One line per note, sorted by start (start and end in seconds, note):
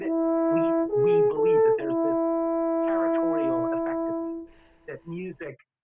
0.00 0.89 E4
0.89 1.34 G#4
1.35 1.79 A4
1.79 4.47 E4